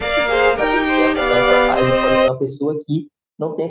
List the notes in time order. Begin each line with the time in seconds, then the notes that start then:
0.00 A#3 A#4 D5 F5
0.27 G#4 C5
0.55 D#4 G4 A#4 G5
0.87 C5
1.14 B3 D5 F5
1.72 C4 C5 D#5